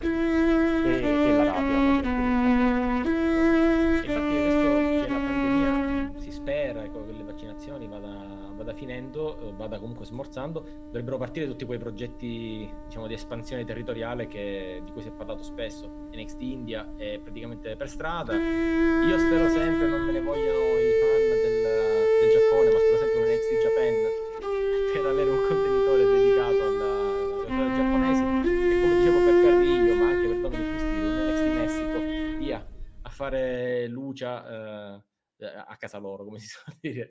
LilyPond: \new Staff \with { instrumentName = "viola" } { \time 4/4 \tempo 4 = 59 e'4 d'8 cis'8 b4 e'4 | d'4 cis'4 d'2~ | d'1~ | d'1~ |
d'2 e'2 | a'1 | g'2. c'4 | f'2 dis'2 | }